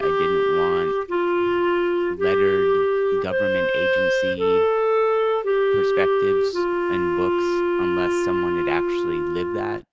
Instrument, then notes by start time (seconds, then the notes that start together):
clarinet
0.00 G4
1.08 F4
2.17 G4
3.28 C5
4.37 A4
5.43 G4
6.52 F4